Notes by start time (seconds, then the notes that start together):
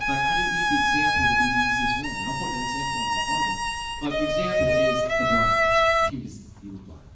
0.00 G#5
2.03 A#5
4.10 D#5
5.08 E5